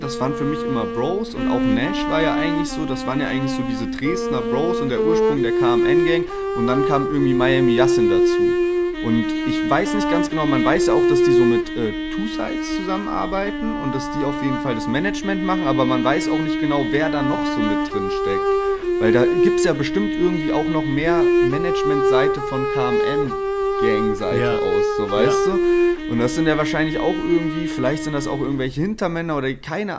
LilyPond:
\new Staff \with { instrumentName = "viola" } { \time 4/4 \tempo 4 = 67 ais4. c'8 d'4 c'4~ | c'8 ais4 a8 f'4 g'4 | f'2 dis'4 d'8 dis'8 | f'4 dis'2 d'4~ |
d'4 dis'2 d'4 | g'4 f'4 dis'4. f'8 | g'4 gis'4 g'4 gis'4 | g'8 f'8 dis'2. | }